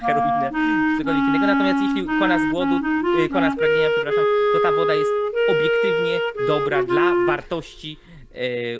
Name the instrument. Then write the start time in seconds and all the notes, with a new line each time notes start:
clarinet
0.00 A#3
0.50 D#4
1.02 C#4
2.04 D#4
2.55 C#4
2.81 D#4
3.02 F4
3.28 C#4
3.56 A#4
4.06 G#4
5.32 A#4
6.34 G#4
6.70 F#4
6.86 F4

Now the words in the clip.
heroinę, czy cokolwiek innego. Natomiast jeśli kona z głodu, kona z pragnienia, przepraszam, to ta woda jest obiektywnie dobra dla wartości e,